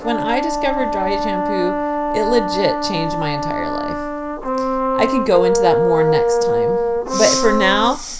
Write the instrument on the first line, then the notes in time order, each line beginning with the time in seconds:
trombone
0.00 D4
4.43 C4
5.29 A#3
7.07 C4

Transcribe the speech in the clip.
When I discovered dry shampoo, it legit changed my entire life. I could go into that more next time. But for now,